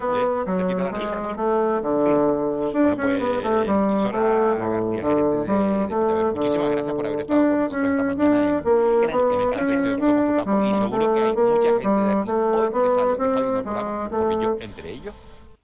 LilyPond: \new Staff \with { instrumentName = "bassoon" } { \time 4/4 \tempo 4 = 132 b4 fis4 gis4 a4 | d2 d'8 cis'8 b8 a8 | g4 a4 a,4 d4 | g4 a4 d2 |
d'4 cis'4 d'4 ais4 | b4 cis'4 d'4 g4 | a4 ais4 g4 a4 | b4 c'4 gis4 a4 | }